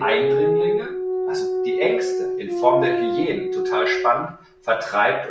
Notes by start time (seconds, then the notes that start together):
0.00 G#4
0.82 F#4
2.45 F4
3.29 F#4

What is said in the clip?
Eindringlinge, also die Ängste in Form der Hyänen, total spannend, vertreibt